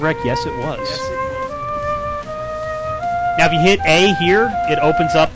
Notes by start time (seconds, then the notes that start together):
0.00 A#4
0.76 C5
1.48 D5
2.24 D#5
2.99 F5
3.78 G5
4.52 F5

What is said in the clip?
wreck? Yes, it was. Yes, it was. Now, if you hit A here, it opens up